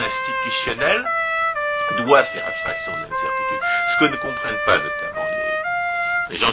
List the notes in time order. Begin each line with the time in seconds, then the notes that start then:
0.00 C5
0.77 D5
1.04 E5
1.54 D5
2.06 E5
3.10 C5
3.61 F5
4.10 D5
5.13 D#5
5.63 F5